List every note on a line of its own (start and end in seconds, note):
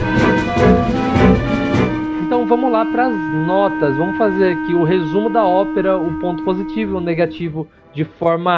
0.01 0.45 D#4
0.45 0.91 A#3
0.91 1.37 C4
1.42 1.83 C#4
1.83 7.37 D#4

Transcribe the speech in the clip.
Então vamos lá para as notas. Vamos fazer aqui o resumo da ópera, o ponto positivo e o negativo de forma